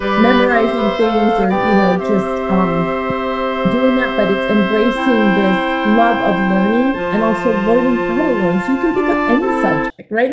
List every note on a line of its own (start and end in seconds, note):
0.00 0.50 G3
0.00 0.97 G4
0.00 0.48 B4
0.00 0.50 D5
0.48 0.74 C4
0.48 1.47 C5
0.48 1.00 E5
0.76 0.99 B3
0.99 1.48 A3
0.99 1.48 A4
0.99 1.50 F5
1.48 1.98 B3
1.48 4.94 G4
1.48 1.99 D5
1.48 1.98 G5
1.98 6.94 C4
1.98 8.93 C5
1.98 4.94 E5
4.94 6.93 E4
4.94 6.93 G5
6.93 8.45 F3
6.93 9.42 F4
6.93 9.90 A5
8.45 8.94 F4
8.94 9.39 D4
8.94 9.41 D5
9.39 9.89 C4
9.39 9.90 E4
9.39 9.90 A4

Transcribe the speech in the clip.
memorizing things or, you know, just um, doing that, but it's embracing this love of learning and also learning how to learn so you can pick up any subject, right?